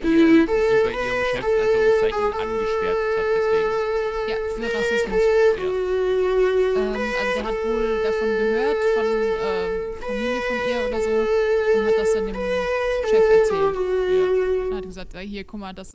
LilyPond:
\new Staff \with { instrumentName = "viola" } { \time 4/4 \tempo 4 = 129 e'4 a'4 b'4 a'4~ | a'8 gis'8 a'2.~ | a'2 ais'4 a'4 | fis'2. b'4 |
a'1~ | a'4. b'2 a'8~ | a'2~ a'8 b'4. | a'4 g'8 fis'2~ fis'8 | }